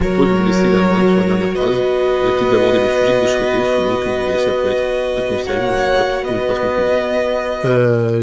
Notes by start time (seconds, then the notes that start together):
0.00 F#3 F#4 A#4 C#5
1.54 B3 B4 D#5
5.46 A#3 C#5 F#5
6.22 B3 B4 D#5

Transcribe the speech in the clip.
propose de vous laisser la main sur la dernière phrase. Vous êtes libre d'aborder le sujet que vous souhaitez, sous l'angle que vous voulez. Ça peut être un conseil, une anecdote ou une phrase conclusive. Euh,